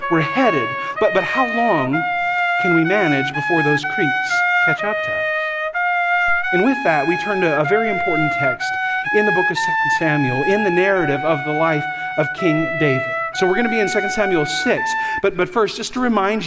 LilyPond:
\new Staff \with { instrumentName = "trumpet" } { \time 4/4 \tempo 4 = 126 cis''2 dis''2 | f''2 fis''4 gis''4 | fis''4 f''4 dis''2 | f''4. fis''8 gis''2 |
f''2 fis''4 gis''4 | a''4 gis''2 fis''4~ | fis''2 e''2 | fis''2. a''4 | }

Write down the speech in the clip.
we're headed. But, but how long can we manage before those creaks catch up to us? And with that, we turn to a very important text in the book of 2 Samuel, in the narrative of the life of King David. So we're going to be in 2 Samuel 6. But, but first, just to remind